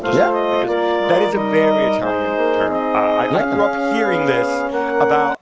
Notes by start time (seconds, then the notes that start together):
0.00 A3 F4 C5 F5
0.32 D#5
0.66 A#3 A#4 D5
0.99 G#3
1.32 G3 D#4 D#5
2.00 G#3 G#4 C5
2.36 A#3
2.68 C4 D#5
3.35 C#4 F5
4.02 B3
4.70 A#3 A#4 F#5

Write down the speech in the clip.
to Yeah. suffer? Because that is a very Italian term. Uh, I, I grew up hearing this about